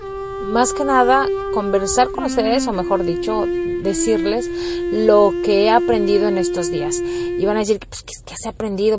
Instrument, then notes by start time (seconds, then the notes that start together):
viola
0.00 G4
2.15 C4
2.74 F4
3.83 E4
4.36 F4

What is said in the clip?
más que nada conversar con ustedes, o mejor dicho, decirles lo que he aprendido en estos días. Y van a decir, pues, ¿qué, has aprendido?